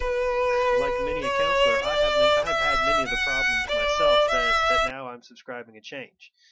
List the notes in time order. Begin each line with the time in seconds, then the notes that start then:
0.00 B4
1.22 C#5
1.82 D5
2.46 E5
3.05 F#5
3.68 D5
4.28 E5